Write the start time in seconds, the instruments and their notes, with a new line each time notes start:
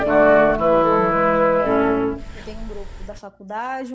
0.00 bassoon D3, clarinet A3, flute D5
0.08 oboe F#4
0.57 bassoon E3, oboe E4, flute B4
0.83 clarinet G#3, flute A4
0.98 clarinet F#3
1.09 clarinet G#3, flute B4
1.62 bassoon A2, clarinet C#4, flute A4